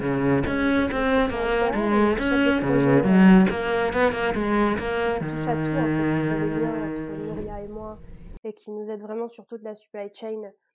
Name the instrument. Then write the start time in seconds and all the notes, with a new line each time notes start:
cello
0.00 C#3
0.46 C#4
0.91 C4
1.29 A#3
1.74 G#3
2.18 C#4
2.61 C#3
3.03 F#3
3.49 A#3
3.93 B3
4.12 A#3
4.34 G#3
4.78 A#3
5.20 D#3